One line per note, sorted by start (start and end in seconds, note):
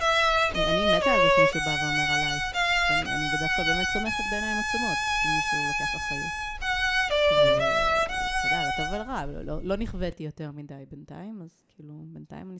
0.00 0.50 E5
0.54 1.01 D#5
1.01 1.52 C#5
1.52 2.53 F#5
2.53 3.04 F5
3.05 4.05 F#5
4.05 6.57 G#5
6.61 7.10 F#5
7.10 7.59 D5
7.59 8.08 E5
8.08 9.09 F#5